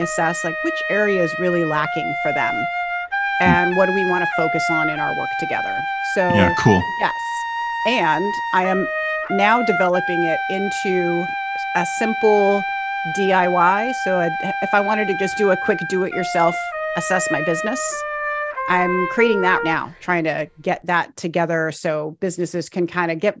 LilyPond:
\new Staff \with { instrumentName = "trumpet" } { \time 4/4 \tempo 4 = 97 dis''2. f''4~ | f''4 g''4 gis''4 f''4 | g''2 a''4 ais''4~ | ais''2 dis''4 f''4 |
g''1~ | g''1~ | g''2 f''4 dis''4~ | dis''4 d''4 c''4 ais'4 | }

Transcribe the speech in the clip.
assess like which area is really lacking for them hmm. and what do we want to focus on in our work together. So Yeah, cool. Yes. And I am now developing it into a simple DIY. So if I wanted to just do a quick do it yourself assess my business, I'm creating that now, trying to get that together so businesses can kind of get